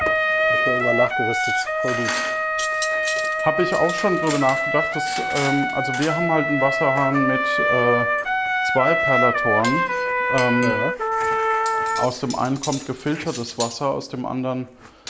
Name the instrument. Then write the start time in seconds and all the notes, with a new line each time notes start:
trumpet
0.00 D#5
0.80 E5
1.10 F#5
1.65 D#5
4.40 E5
4.92 F#5
6.08 E5
7.13 D5
8.24 F#5
8.78 E5
9.33 D5
9.63 C5
9.88 B4
10.99 A4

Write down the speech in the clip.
Habe ich mal irgendwann nachgerüstet. Voll gut. Habe ich auch schon drüber nachgedacht, dass, ähm, also wir haben halt einen Wasserhahn mit äh, zwei Perlatoren. Ähm, Ja. Aus dem einen kommt gefiltertes Wasser, aus dem anderen